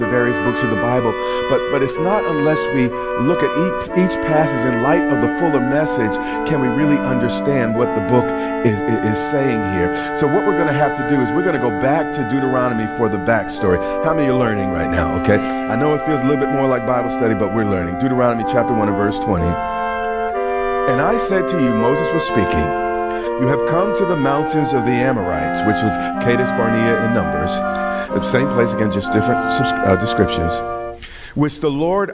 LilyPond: <<
  \new Staff \with { instrumentName = "flute" } { \time 4/4 \tempo 4 = 62 d''2 cis''4 d''4 | e''4 fis''2 e''4~ | e''4 fis''2.~ | fis''2 d''4 e''4~ |
e''2~ e''8 f''8 g''8 f''16 g''16 | f''2 e''4 f''4 | d''4 g''4 f''4 dis''4 | d''4 c''4 f''4 d''4 | }
  \new Staff \with { instrumentName = "oboe" } { \time 4/4 a'4 b'4 cis''4 b'4 | a'2 b'2 | a'1~ | a'2 g'2~ |
g'1 | c''4 d''4 c''2 | ais'2 gis'4 g'4~ | g'8 f'8 dis'4 f'2 | }
  \new Staff \with { instrumentName = "clarinet" } { \time 4/4 fis'1 | e'4 d'2. | cis'4 d'2.~ | d'2. c'4~ |
c'2. d'4 | a'4 g'2 f'4~ | f'4 dis'8 d'8 c'2 | b4 g4 c'4 ais4 | }
  \new Staff \with { instrumentName = "bassoon" } { \time 4/4 d'4 b4 ais4 b4 | cis'4 d'8 cis'8 b8 a8 g4 | a4 d2.~ | d2 b4 c'4~ |
c'2. b4 | a4 b4 c'8 ais8 a4 | ais4 dis4 f4 g4~ | g4 c4 a,4 ais,4 | }
>>